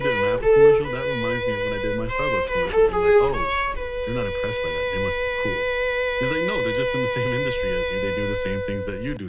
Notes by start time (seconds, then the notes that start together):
0.00 B4
0.42 A4
0.84 B4
2.08 C5
2.48 B4
2.72 A4
2.91 G#4
3.33 C#5
3.75 B4